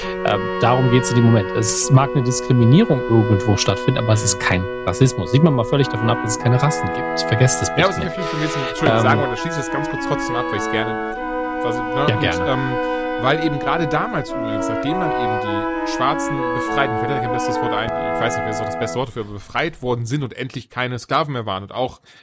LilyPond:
<<
  \new Staff \with { instrumentName = "flute" } { \time 4/4 \tempo 4 = 101 cis''2. dis''4~ | dis''1~ | dis''4.~ dis''16 b'2 e''16~ | e''2~ e''8. fis''4 gis''16~ |
gis''4.~ gis''16 fis''2~ fis''16~ | fis''1 | e''4 fis''4 gis''2 | fis''2 e''2 | }
  \new Staff \with { instrumentName = "oboe" } { \time 4/4 ais'2. b'4~ | b'1~ | b'4.~ b'16 fis'4 gis'4~ gis'16~ | gis'4.~ gis'16 b'2~ b'16~ |
b'8. cis''2 b'4~ b'16~ | b'1~ | b'8 ais'8 b'2 cis''4~ | cis''4 b'8 a'8 gis'2 | }
  \new Staff \with { instrumentName = "clarinet" } { \time 4/4 fis'1~ | fis'1~ | fis'4.~ fis'16 dis'4 b4~ b16~ | b4.~ b16 gis'4 fis'4 e'16~ |
e'2~ e'8. dis'4~ dis'16~ | dis'1 | e'4 fis'4 e'2~ | e'4 dis'4 b2 | }
  \new Staff \with { instrumentName = "bassoon" } { \time 4/4 fis2. b,4~ | b,1~ | b,8. b4 b,4 e4~ e16~ | e4.~ e16 e'4 dis'4 e'16~ |
e'16 dis'8 cis'8 b8 a4 b4~ b16~ | b1 | cis'4 dis'4 e'8 dis'8 cis'8 b8 | a4 b4 e2 | }
>>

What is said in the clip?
Ähm, darum geht es in dem Moment. Es mag eine Diskriminierung irgendwo stattfinden, aber mhm. es ist kein Rassismus. Sieht man mal völlig davon ab, dass es keine Rassen gibt. Vergesst das bitte Ja, was ich auf jeden Fall ein bisschen, Entschuldigung, ähm, sagen wollte, da schließe ich jetzt ganz kurz trotzdem ab, weil ich es gerne was, ne? Ja, gerne. Und, ähm, weil eben gerade damals übrigens, nachdem dann eben die Schwarzen befreit, mir fällt ja kein besseres Wort ein, ich weiß nicht, wer ist auch das beste Wort dafür, aber befreit worden sind und endlich keine Sklaven mehr waren und auch,